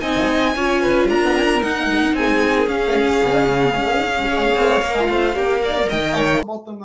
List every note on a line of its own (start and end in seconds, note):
0.00 0.55 C4
0.00 0.55 D#4
0.00 0.54 D#5
0.00 1.07 G#5
0.55 1.08 C#4
0.55 1.61 F4
0.55 0.81 C#5
0.81 1.08 B4
1.08 1.61 D4
1.08 2.15 A#4
1.08 1.62 A#5
1.61 2.67 D#4
1.61 2.13 D#4
1.61 2.15 F#5
2.13 2.66 C4
2.13 4.28 G#4
2.13 2.68 G#5
2.66 3.20 C#4
2.66 4.27 C#4
2.66 5.89 F5
3.23 3.74 C#3
3.74 4.55 C#4
4.28 4.82 G#4
4.28 4.95 C#5
4.55 4.81 C4
4.81 5.08 A#3
4.81 5.10 A#4
4.99 5.34 F4
5.08 5.35 A3
5.08 5.36 C5
5.34 5.88 A#3
5.34 5.61 G4
5.34 6.43 A#4
5.64 5.89 D5
5.89 6.43 D#3
5.89 6.15 D#5
5.89 6.43 G5
6.15 6.41 C#5